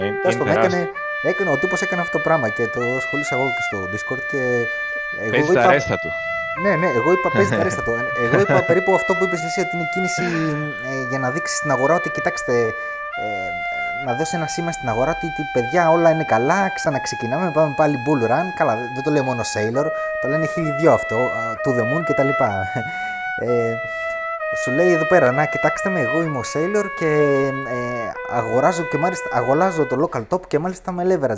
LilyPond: \new Staff \with { instrumentName = "trumpet" } { \time 4/4 \tempo 4 = 64 g'4 d''2 e''8 f''8 | d''2 e''4 c''4 | d''4 e''4 f''4 d''4~ | d''2 f''4 g''4~ |
g''2 gis''2~ | gis''4 dis''4 e''4 dis''8 e''8 | fis''4 e''4 dis''4 e''8 dis''8 | cis''2 b'2 | }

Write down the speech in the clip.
Είναι έκανε, έκανε, ο τύπος έκανε αυτό το πράγμα και το σχολήσα εγώ και στο Discord. Και εγώ παίζει είπα, τα ρέστα του. Ναι, ναι, εγώ είπα παίζει τα ρέστα του. Εγώ είπα περίπου αυτό που είπες εσύ, ότι είναι κίνηση ε, για να δείξεις στην αγορά ότι κοιτάξτε, ε, να δώσεις ένα σήμα στην αγορά ότι παιδιά όλα είναι καλά, ξαναξεκινάμε, πάμε πάλι bull run. Καλά, δεν το λέει μόνο Sailor, το λένε χίλιοι δυο αυτό, to the moon κτλ. Ε, σου λέει εδώ πέρα, να κοιτάξτε με, εγώ είμαι ο Sailor και ε, αγοράζω και μάλιστα αγοράζω το local top και μάλιστα με leverage.